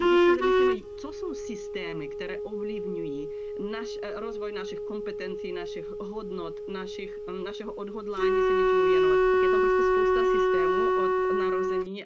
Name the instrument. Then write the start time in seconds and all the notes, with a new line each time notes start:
clarinet
0.00 F4
0.38 F#4
0.74 G#4
8.16 F#4